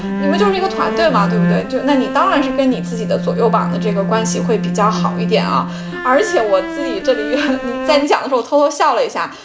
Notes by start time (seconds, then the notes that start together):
0.00 G3
0.54 A3
1.08 F3
1.60 C4
2.70 F3
5.91 F4
6.44 E4
7.01 D4
7.52 C4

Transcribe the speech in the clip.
你们就是一个团队嘛，对不对？就那你当然是跟你自己的左右膀的这个关系会比较好一点啊。而且我自己这里，你在你讲的时候，我偷偷笑了一下。